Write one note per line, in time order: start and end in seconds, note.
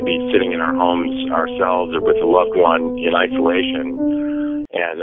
0.00 0.66 B3
0.66 1.32 C4
1.32 1.99 B3
2.00 2.65 A3
2.65 3.30 B3
3.30 3.97 C4
3.97 4.63 D4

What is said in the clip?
be sitting in our homes ourselves or with a loved one in isolation, and